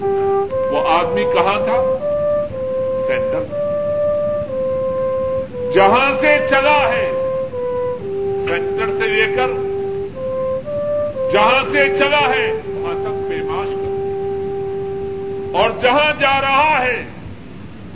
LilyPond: \new Staff \with { instrumentName = "horn" } { \time 4/4 \tempo 4 = 120 g'4 c''4 b'4 c''4 | d''4 c''2 d''4~ | d''4 c''2 b'4 | c''2. b'4 |
g'1~ | g'16 c''4 d''4 c''4 g'8.~ | g'16 a'4 g'2~ g'8.~ | g'1 | }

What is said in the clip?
وہ آدمی کہاں تھا؟ سینٹر جہاں سے چلا ہے، سینٹر سے لے کر جہاں سے چلا ہے، وہاں تک پیماش کرو۔ اور جہاں جا رہا ہے،